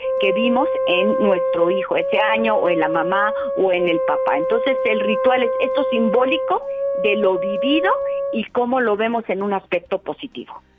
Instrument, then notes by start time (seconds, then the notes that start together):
horn
0.00 C5
1.89 C#5
3.75 C5
6.57 C#5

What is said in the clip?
que vimos en nuestro hijo ese año o en la mamá o en el papá. Entonces el ritual es esto simbólico de lo vivido y cómo lo vemos en un aspecto positivo.